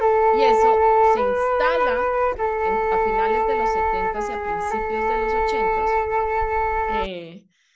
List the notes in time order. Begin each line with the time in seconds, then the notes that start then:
0.00 A4
1.17 B4
2.37 A4
4.13 G#4
4.71 A4